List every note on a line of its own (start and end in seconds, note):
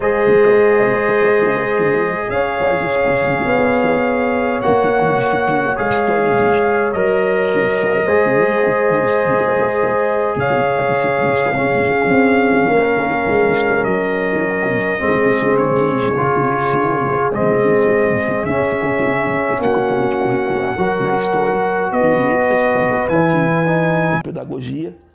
0.00 2.28 G#3
0.00 4.62 G#4
0.00 2.28 C5
0.00 2.30 D#5
2.28 3.44 C#4
2.28 8.05 C#5
2.28 4.60 F5
3.45 4.60 B3
4.61 5.78 A#3
4.61 5.76 F#4
4.61 5.77 F#5
5.76 6.94 G#3
5.76 6.92 G#4
5.76 6.93 F5
6.93 8.07 F#3
6.93 8.07 A#4
6.93 10.39 D#5
8.05 10.37 G#3
8.05 11.53 G#4
8.05 10.36 C5
10.37 11.52 C#3
10.37 11.54 C#5
10.37 13.83 F5
11.52 12.08 C#4
11.52 14.98 C#4
11.52 12.70 G#4
12.08 12.66 C4
12.67 13.25 A#3
12.67 15.01 A#4
13.27 13.84 G#3
13.83 15.00 F#3
13.83 15.56 D#5
14.98 16.16 G#3
14.98 16.14 C4
14.98 19.62 G#4
15.57 17.30 C#5
16.16 17.30 C#3
16.16 17.32 F4
17.30 18.46 G#3
17.30 18.47 C4
17.30 18.45 D#5
18.45 19.58 C#4
18.45 20.77 C#4
18.45 19.60 E5
19.58 20.74 A#3
19.58 20.75 F#4
19.58 21.92 F#5
20.75 21.91 F#3
20.75 23.08 F#4
20.75 21.91 A#4
21.91 23.06 B3
21.91 24.21 B4
21.91 23.07 D#5
23.08 24.21 E3
23.08 23.65 E4
23.08 24.21 G#5
23.65 24.21 D#4